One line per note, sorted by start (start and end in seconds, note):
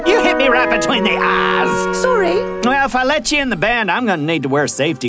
0.00 0.91 B3
0.00 0.45 D#4
0.00 0.47 F#4
0.00 0.92 D#5
0.47 0.93 E4
0.47 0.91 G#4
0.91 2.73 F#3
0.91 2.76 F#4
0.91 2.73 A#4
0.91 2.76 C#5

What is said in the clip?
You hit me right between the eyes. Sorry. Well, if I let you in the band, I'm going to need to wear safety